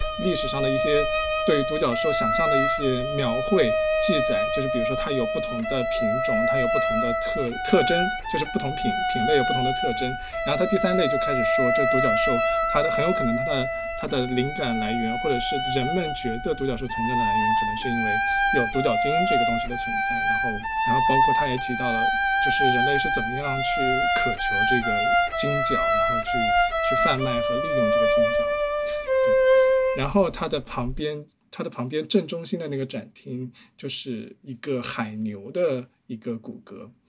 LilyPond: \new Staff \with { instrumentName = "violin" } { \time 4/4 \tempo 4 = 64 dis''2 e''4 dis''4~ | dis''2 e''2 | fis''8. a''16 fis''2 e''4~ | e''2. fis''4~ |
fis''2 a''4 g''4 | f''4 g''4 a''4 g''4~ | g''4 f''4 g''8 f''8 e''4 | f''8 e''8 d''2 c''4 | }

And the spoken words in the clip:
历史上的一些对于独角兽想象的一些描绘记载，就是比如说它有不同的品种，它有不同的特特征，就是不同品品类有不同的特征。然后它第三类就开始说，这独角兽它的很有可能它的它的灵感来源，或者是人们觉得独角兽存在的来源，可能是因为有独角鲸这个东西的存在。然后然后包括它也提到了。就是人类是怎么样去渴求这个金角，然后去去贩卖和利用这个金角的，对。然后它的旁边，它的旁边正中心的那个展厅就是一个海牛的一个骨骼，